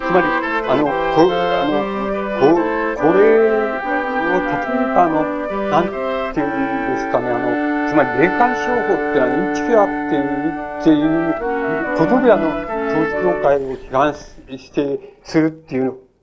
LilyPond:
<<
  \new Staff \with { instrumentName = "flute" } { \time 4/4 \tempo 4 = 142 c''2 g''4 f''4 | d''2 c''4 d''4 | e''4 g''4. f''8 e''4 | d''2 e''4 g''4~ |
g''4 fis''2.~ | fis''1~ | fis''2 e''4 fis''8 e''8 | d''4 e''2 d''4 | }
  \new Staff \with { instrumentName = "oboe" } { \time 4/4 g'4 a'8 b'8 c''2~ | c''4 b'4 a'4 g'4~ | g'1~ | g'4 b'4 c''4 a'4~ |
a'1~ | a'1~ | a'2 g'4 fis'4~ | fis'4 b'4 a'2 | }
  \new Staff \with { instrumentName = "clarinet" } { \time 4/4 e'4. f'8 g'4 a'4 | g'4. f'8 e'4 d'4 | c'4 d'8 c'8 d'4 c'4 | d'4 g'2 e'4~ |
e'4 d'2.~ | d'1~ | d'2. cis'4 | d'2 cis'4 fis'4 | }
  \new Staff \with { instrumentName = "bassoon" } { \time 4/4 c'8 b8 a4 e4 f4 | g2 a4 b4 | c'4 b2 c'4 | b4 g4 c'4 cis'4~ |
cis'4 d'2. | d1~ | d4 d'2 ais4 | b8 fis8 g8 e8 a4 d4 | }
>>